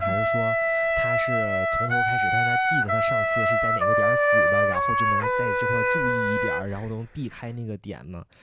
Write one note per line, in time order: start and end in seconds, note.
0.00 1.90 E5
1.90 2.85 F#5
2.87 3.79 E5
3.79 4.74 D5
4.74 5.21 C#5
5.22 6.65 B4